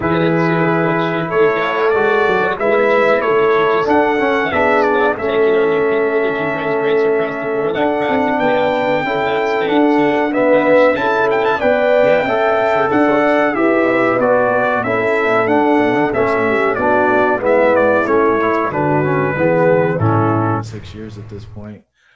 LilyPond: <<
  \new Staff \with { instrumentName = "trumpet" } { \time 4/4 \tempo 4 = 93 b'2 cis''4 d''4 | e''4 cis''4 fis''4 e''8 d''8 | e''1 | fis''4 g''2 fis''4 |
e''4 a''8 g''16 a''16 g''2 | fis''4 e''4 d''4 e''4 | fis''4 e''4 d''4 e''8 d''8 | cis''4 b'2 a'4 | }
  \new Staff \with { instrumentName = "horn" } { \time 4/4 gis'2 a'2 | b'4 a'2 gis'4 | a'1~ | a'4 b'4 a'2 |
b'4 a'4 d''4 e''4 | d''4 b'2 a'4~ | a'4. g'8 fis'4 e'4~ | e'4 fis'4 gis'4 e'4 | }
  \new Staff \with { instrumentName = "trombone" } { \time 4/4 e'2. fis'4 | e'2 d'8 cis'8 d'4 | cis'1 | d'2 e'4 d'4 |
b4 e'4 b'4 a'4~ | a'4 g'4 fis'4 e'4 | d'4 cis'4 d'4 b4 | cis'8 e'8 d'8 cis'8 b4 cis'4 | }
  \new Staff \with { instrumentName = "tuba" } { \time 4/4 e2 a4 gis8 fis8 | gis4 a4 d'8 cis'8 b4 | a1 | d'8 c'8 b4 cis'4 d'4~ |
d'4 cis'4 b4 cis'4 | d'4 e'4 b4 cis'4 | d'4 a4 b4 gis4 | a4 d4 e4 a,4 | }
>>